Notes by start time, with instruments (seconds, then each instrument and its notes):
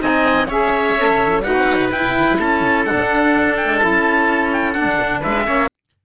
0.00 cello C4, saxophone D#4, oboe D#5, trumpet G#5
0.47 cello C#4, saxophone G#4, oboe C#5, trumpet E5
0.99 saxophone A4
1.42 cello D#4, saxophone F#4, oboe B4, trumpet F#5
1.91 cello E4, saxophone E4, trumpet G5
2.39 cello C#4, oboe A4, trumpet A5
2.85 cello D4, saxophone D4, trumpet F#5
3.56 trumpet G5
3.78 cello C#4, saxophone E4, trumpet A5
4.52 trumpet G5
4.73 cello D4, saxophone D4, trumpet F#5
5.19 cello G#3, oboe B4, trumpet E5
5.44 cello A#3, saxophone C#4, oboe C#5